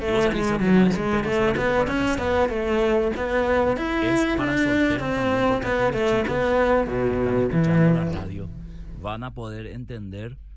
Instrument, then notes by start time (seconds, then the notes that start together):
cello
0.00 A3
0.33 G#3
0.59 F#3
0.96 G#3
1.24 A3
1.57 B3
1.87 C#4
2.18 B3
2.49 A3
3.16 B3
3.76 E4
4.38 D4
4.99 C4
5.62 B3
5.93 A3
6.27 B3
6.87 B2
7.52 E3